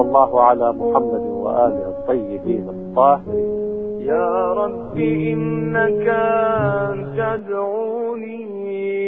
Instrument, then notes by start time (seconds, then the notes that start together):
tuba
0.00 C#4
0.79 A#3
1.63 C#4
2.43 F#3
3.26 G#3
4.06 A#3
4.94 D#3
5.75 G#3
6.57 C#3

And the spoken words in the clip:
الله على محمد وآله الطيبين الطاهرين. يا رب إنك تدعوني